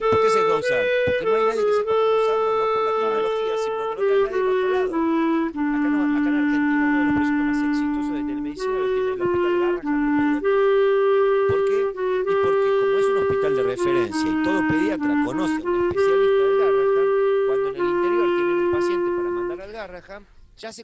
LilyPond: \new Staff \with { instrumentName = "clarinet" } { \time 4/4 \tempo 4 = 98 a'4 b'4 a'8 gis'8 a'4~ | a'2~ a'8 g'8 fis'4 | e'4 d'2.~ | d'2 fis'4 f'4 |
d'4 g'2~ g'8 fis'8 | g'2~ g'8 f'8 dis'4~ | dis'8 d'8 dis'8 f'8 g'2~ | g'4 f'2. | }